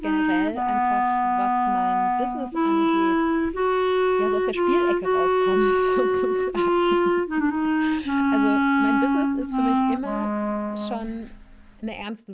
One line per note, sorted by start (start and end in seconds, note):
0.00 0.50 D#4
0.53 2.52 B3
2.52 3.52 E4
3.53 4.53 F#4
4.53 5.01 F4
5.01 6.51 F#4
6.53 7.27 F4
7.27 7.39 D#4
7.39 7.50 D4
7.50 8.00 D#4
8.05 9.48 C#4
9.48 9.98 C4
10.01 11.01 G#3